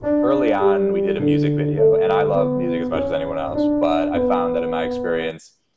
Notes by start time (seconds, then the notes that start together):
0.02 D4
0.59 G3
1.19 D3
1.76 A3
2.33 B3
2.94 C#4
3.54 D4
4.13 B3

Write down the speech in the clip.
early on we did a music video, and I love music as much as anyone else, but I found that in my experience